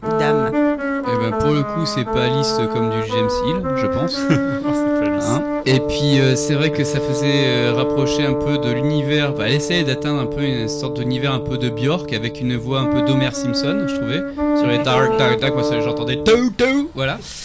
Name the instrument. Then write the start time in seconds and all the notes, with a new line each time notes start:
bassoon
0.02 A3
0.51 D4
0.77 C#4
1.03 B3
1.30 A3
1.52 G#3
2.04 A3
3.08 B3
3.62 C4
4.11 C#4
4.61 D4
5.64 D3
12.79 D4
13.31 C#4
14.36 D4
14.88 A3
15.38 D3